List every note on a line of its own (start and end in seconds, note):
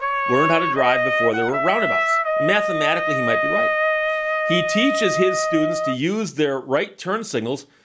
0.00 0.75 C#5
0.75 1.31 D#5
1.32 1.51 F#5
1.52 2.24 E5
2.24 5.99 D#5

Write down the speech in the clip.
learned how to drive before there were roundabouts. And mathematically, he might be right. He teaches his students to use their right turn signals